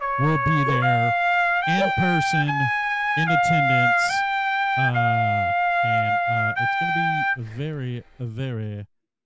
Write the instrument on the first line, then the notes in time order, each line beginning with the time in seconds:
trumpet
0.00 C#5
0.81 F5
1.62 G5
2.47 G#5
3.27 F5
4.08 G5
4.94 F5
6.55 G5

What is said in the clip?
will be there in person, in attendance, uh, and uh, it's going to be very, very